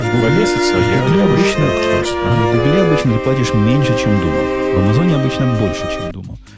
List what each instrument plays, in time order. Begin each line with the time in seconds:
0.00 cello D4, viola F4, violin A#4 F5
1.01 cello G3, viola G4, violin D#5
1.53 cello A3, viola F4, violin C5
2.03 cello A#3, violin A#4 D5
2.54 cello B3, violin G#4
3.04 cello C4, viola D#4, violin G4 C5
5.11 violin D#5